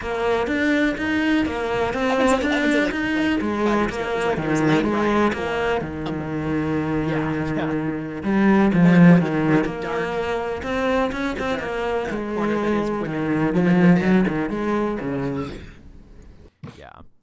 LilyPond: \new Staff \with { instrumentName = "cello" } { \time 4/4 \tempo 4 = 124 ais4 d'4 dis'4 ais4 | c'4 d'4 dis'4 gis4 | ais4 dis4 gis4 ais4 | dis1~ |
dis4 g4 f4 dis4 | ais2 c'4 cis'8 c'8 | ais4 gis2 dis4 | f4 fis8 dis8 gis4 cis4 | }